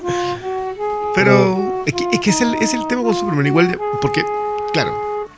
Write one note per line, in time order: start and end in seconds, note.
0.00 0.38 F4
0.38 0.75 F#4
0.75 1.48 G#4
1.48 1.86 F#4
1.89 2.23 F4
2.23 2.98 D#4
2.98 3.36 F4
3.39 3.76 F#4
3.76 5.26 G#4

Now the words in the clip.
Pero es que, es, que es, el, es el tema con Superman, igual de- porque, claro,